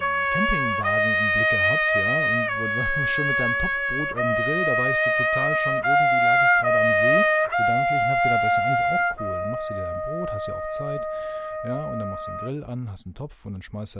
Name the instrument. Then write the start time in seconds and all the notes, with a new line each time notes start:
trumpet
0.00 C#5
0.83 D#5
2.48 C#5
4.16 D#5
5.83 F5
6.63 D#5
7.51 F5
9.17 D#5